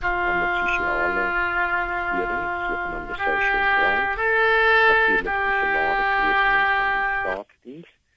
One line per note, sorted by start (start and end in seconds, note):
0.02 3.18 F4
3.18 4.16 G4
4.16 5.22 A4
5.25 7.36 G4